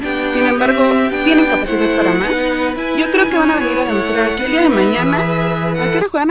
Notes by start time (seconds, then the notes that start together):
0.00 B3 D4 G4 G5
0.56 C4 E5
1.10 B3 D4 G5
1.64 A3 E4 C5 F#5
2.21 B3 D#4 B4
2.74 E4 G#5
3.02 D#4
3.29 C#4 C#5
3.58 B3
3.87 A3 F#5
4.37 B3 D#4 B4
4.70 E5
4.94 E3 G#4
5.74 A4 F#5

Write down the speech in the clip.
Sin embargo, tienen capacidad para más. Yo creo que van a venir a demostrar aquí el día de mañana. ¿A qué hora juegan?